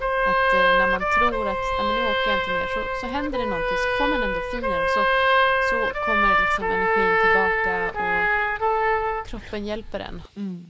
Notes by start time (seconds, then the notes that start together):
0.00 C5
0.99 D5
1.31 C5
3.32 B4
4.62 C5
5.94 D5
6.61 A4
7.94 G#4
8.59 A4